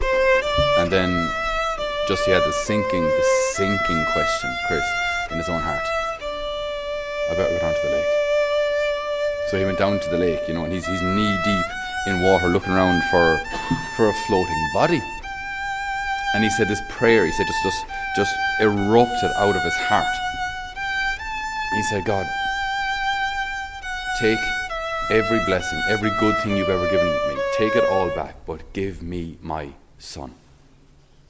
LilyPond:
\new Staff \with { instrumentName = "violin" } { \time 4/4 \tempo 4 = 68 c''8 d''8 e''4 d''4 c''4 | e''4 f''4 e''4 d''4~ | d''1~ | d''16 e''4 fis''4 g''4 a''8.~ |
a''4~ a''16 g''2 a''8.~ | a''16 g''4 fis''2~ fis''16 g''8 | a''4 g''2 fis''4 | e''4 fis''8 e''8 d''4 cis''4 | }